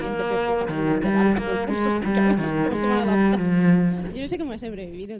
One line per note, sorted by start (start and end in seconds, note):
0.00 0.67 A#3
0.68 1.01 D#3
1.03 1.37 G3
1.38 1.67 A#3
1.67 2.01 G#3
2.04 2.38 G3
2.38 2.71 D#3
2.71 3.03 G#3
3.03 3.36 G3
3.36 4.04 F3